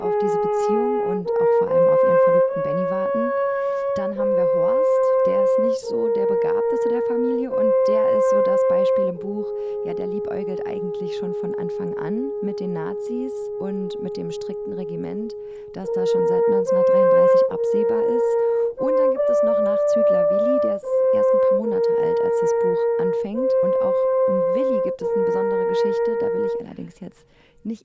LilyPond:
\new Staff \with { instrumentName = "horn" } { \time 4/4 \tempo 4 = 72 gis'4. ais'8 c''4 cis''4~ | cis''4 c''2 ais'4~ | ais'4 c''2 gis'4~ | gis'1~ |
gis'2. ais'4 | c''4 ais'4. c''8 d''4~ | d''4 c''4 ais'2 | c''2 ais'2 | }